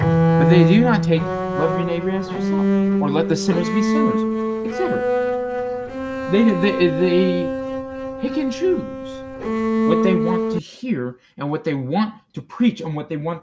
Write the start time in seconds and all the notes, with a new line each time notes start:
0.00 E3
1.18 F#3
2.33 G3
3.54 A3
4.71 B3
5.88 C4
9.43 A3